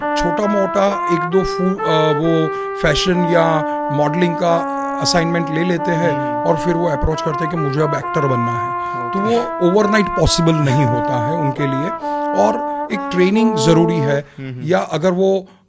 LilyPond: \new Staff \with { instrumentName = "trombone" } { \time 4/4 \tempo 4 = 135 d'4 e'4 f'4 g'4 | a'4 g'2 d'4~ | d'2 cis'2~ | cis'4 d'2. |
e'8 f'8 g'8 e'8 f'2~ | f'4 e'4 f'4 e'4 | d'2 e'4 d'4~ | d'4 cis'4 a2 | }